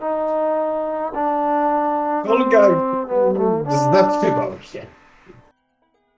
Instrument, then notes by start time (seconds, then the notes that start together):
trombone
0.00 D#4
1.14 D4
2.25 C4
3.07 B3
3.36 A3
3.64 D4